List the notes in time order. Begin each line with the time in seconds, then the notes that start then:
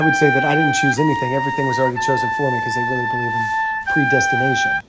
0.00 G5
0.97 A#5
1.95 A5
3.86 G5